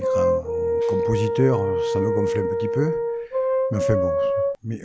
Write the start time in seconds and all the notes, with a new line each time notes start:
0.00 C5
0.44 A#4
3.31 C5
3.72 C#5